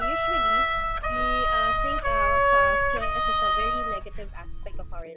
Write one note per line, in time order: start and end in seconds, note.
0.00 1.00 E5
1.02 2.02 D#5
2.02 3.00 C#5
3.00 4.00 D#5